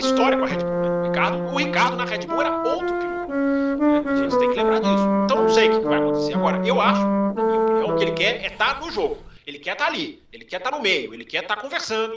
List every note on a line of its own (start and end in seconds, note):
0.00 0.49 C4
0.49 2.27 F3
2.27 2.78 E4
2.78 3.27 F4
3.27 3.78 C#4
3.78 4.03 D4
4.03 4.29 C#4
4.29 4.54 B3
4.56 4.81 A3
4.81 5.31 G3
5.31 5.82 A3
5.82 6.33 D3
6.33 6.83 F#3
6.83 7.33 G3
7.35 7.85 A3
7.85 8.36 E3